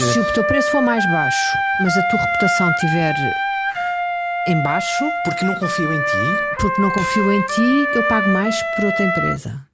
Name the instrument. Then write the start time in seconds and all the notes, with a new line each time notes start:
trumpet
0.00 D5
0.95 G5
1.86 F5
2.79 G5
3.74 F5
5.61 D5
6.56 C5
7.48 D5
8.42 E5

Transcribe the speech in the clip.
Se o teu preço for mais baixo, mas a tua reputação estiver em baixo. Porque não confio em ti? Porque não confio em ti, eu pago mais por outra empresa.